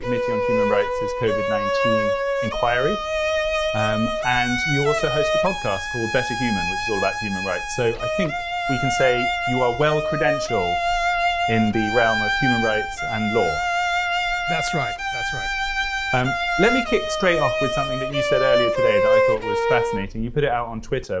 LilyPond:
\new Staff \with { instrumentName = "violin" } { \time 4/4 \tempo 4 = 96 b'2 cis''2 | dis''2~ dis''8. fis''4 e''16 | dis''8. gis''2.~ gis''16~ | gis''8. dis''8 f''2~ f''8 dis''16~ |
dis''8. f''2 g''4~ g''16~ | g''8. f''2.~ f''16 | g''2 f''4 dis''4~ | dis''4 d''4 c''4 ais'4 | }